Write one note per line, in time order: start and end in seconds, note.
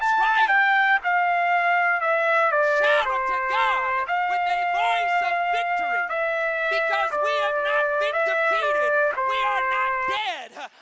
0.00 0.48 A5
0.48 0.98 G5
1.03 2.00 F5
2.00 2.51 E5
2.51 3.02 D5
3.05 4.06 C5
4.07 6.09 F5
6.09 7.10 E5
7.11 8.12 D5
8.12 8.62 E5
8.62 9.12 D5
9.16 10.17 C5